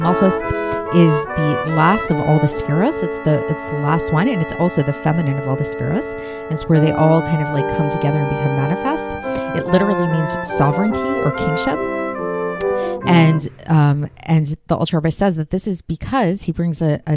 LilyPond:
<<
  \new Staff \with { instrumentName = "trumpet" } { \time 4/4 \tempo 4 = 143 a'4 b'4 cis''4 d''4 | e''4 fis''4 e''2~ | e''1~ | e''1 |
fis''2 g''2~ | g''2. a''4~ | a''4 g''8 f''8 e''4 f''4 | e''4 d''2 c''4 | }
  \new Staff \with { instrumentName = "horn" } { \time 4/4 e'2 a'4 b'4 | a'1~ | a'1~ | a'1~ |
a'2 ais'2~ | ais'2 c''2~ | c''4 b'4 g'4 a'4 | e'4 a'4 g'8 f'8 e'4 | }
  \new Staff \with { instrumentName = "trombone" } { \time 4/4 cis'4 e'2 fis'4 | e'4 d'4 cis'2~ | cis'1~ | cis'1 |
d'1~ | d'2 e'4 f'4 | e'4 d'4 c'2~ | c'2 b4 g4 | }
  \new Staff \with { instrumentName = "tuba" } { \time 4/4 a4 gis4 a4 b4 | cis'4 d'4 a2~ | a1~ | a1 |
d'4 d4 g2~ | g2 c'4 f4~ | f4 g4 c'8 ais8 a4 | g4 f4 g4 c4 | }
>>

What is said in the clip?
Malchus is the last of all the sefiros. It's the it's the last one, and it's also the feminine of all the sefiros. And it's where they all kind of like come together and become manifest. It literally means sovereignty or kingship. And um, and the Alter Rebbe says that this is because he brings a, a